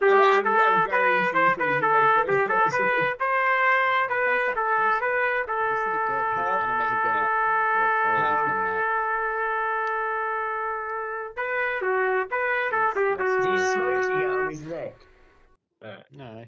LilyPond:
\new Staff \with { instrumentName = "trumpet" } { \time 4/4 \tempo 4 = 132 g'4 a'4 b'4 c''8 b'8 | a'4 g'8 a'8 b'4 c''4~ | c''4 b'4 a'4 b'4 | a'1~ |
a'1~ | a'1~ | a'4 b'4 fis'4 b'4 | a'8 g'8 fis'2. | }